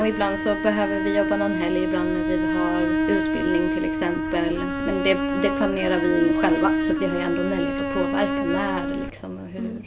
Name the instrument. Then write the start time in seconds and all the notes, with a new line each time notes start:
cello
0.00 D#4
4.55 C#4
5.77 D#4
6.96 C#4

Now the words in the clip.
Och ibland så behöver vi jobba någon helg, ibland när vi har utbildning till exempel. Men det, det planerar vi in själva, så att vi har ju ändå möjlighet att påverka när liksom, och hur, Mm.